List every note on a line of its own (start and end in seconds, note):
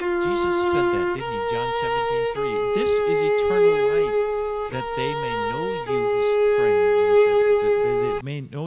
0.00 1.18 F4
1.19 2.35 A#4
2.35 4.70 G#4
4.72 5.86 A#4
5.86 8.21 G#4